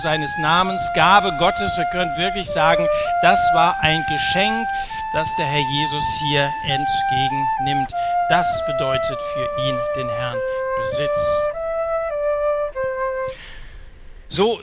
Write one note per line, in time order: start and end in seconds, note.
0.00 0.61 G#5
0.63 2.45 F5
2.46 3.04 D5
3.04 3.65 F5
3.65 4.86 G5
4.88 6.69 A5
6.69 7.29 G5
7.29 7.57 A5
7.57 7.87 G5
7.91 8.52 F5
8.52 9.10 E5
9.10 10.31 D5
10.32 10.91 C5
10.91 11.52 D5
11.53 12.10 E5
12.10 12.70 D5
12.74 13.35 C5